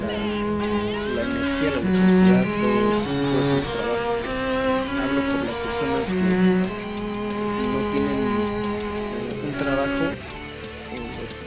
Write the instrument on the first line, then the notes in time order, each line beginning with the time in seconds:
cello
0.00 G#3
1.21 C#4
1.82 F#3
2.44 G#3
3.05 C#3
3.63 A#3
4.26 C4
4.86 C#4
5.46 A#3
6.06 F#3
6.67 G#3
9.53 C#4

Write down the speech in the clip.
la, la energía, la electricidad, todo, todos esos trabajos. Hablo por las personas que no tienen eh, un trabajo o